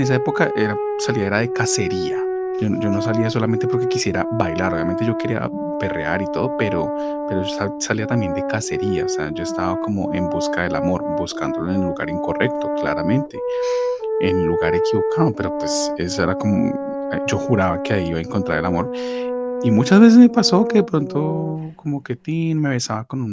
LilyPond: \new Staff \with { instrumentName = "horn" } { \time 4/4 \tempo 4 = 89 gis'2 fis'2 | e'4 fis'4 e'2 | d'2.~ d'8. cis'16~ | cis'8. fis'4 e'4 d'4 cis'16~ |
cis'16 d'8 e'8 cis'8 d'2 b'16~ | b'8. a'2 d'4 cis'16~ | cis'2. b4~ | b2 ais4 fis4 | }